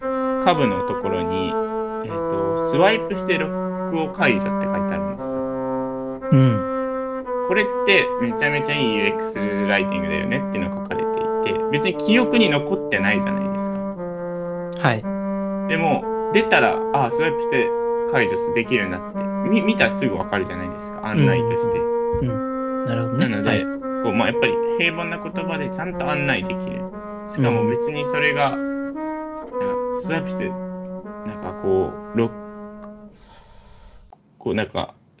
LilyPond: \new Staff \with { instrumentName = "bassoon" } { \time 4/4 \tempo 4 = 58 c'8 b8 a4 e4 fis4 | g4 c4 c'4 b4 | a4 g4. a4 d8~ | d8 g4 f4 g4 a8~ |
a8 ais4. gis8 g4 gis8~ | gis8 ais4 c'4 cis'8 c'8 ais8 | gis8 fis8 f8 fis8 gis8 ais8 b8 cis'8 | dis'8 b8 fis4 gis2 | }